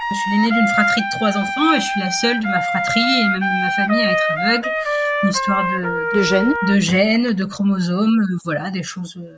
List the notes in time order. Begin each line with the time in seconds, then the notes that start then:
0.00 A#5
0.49 F5
0.97 G5
2.43 F5
3.40 G5
3.88 D#5
4.36 F5
4.63 D#5
4.85 D5
5.34 C5
5.83 A#4